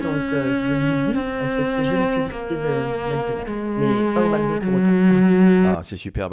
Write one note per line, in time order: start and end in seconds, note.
0.00 1.14 C#4
1.14 2.30 C4
2.30 3.46 A#3
3.46 4.61 G#3
4.61 5.75 F#3